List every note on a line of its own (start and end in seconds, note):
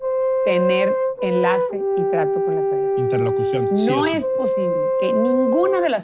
0.00 1.15 C5
1.17 1.69 B4
1.69 4.15 G4
4.20 5.93 C5